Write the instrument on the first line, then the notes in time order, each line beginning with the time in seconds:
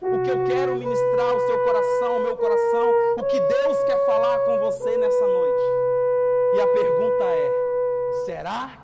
horn
0.02 F#4
0.82 B4
2.38 A#4
3.19 C#5
4.80 B4